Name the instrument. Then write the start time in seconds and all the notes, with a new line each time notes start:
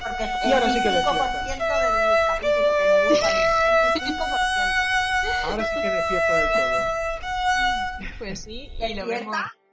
violin
0.00 F#5
1.59 E5
2.42 D5
3.21 E5
3.98 F#5
5.59 E5
7.22 F#5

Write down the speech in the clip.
Porque es el 5% del capítulo que me gusta a mí. Es mi 5%. Ahora sí que despierta del todo. Pues sí, y lo vemos.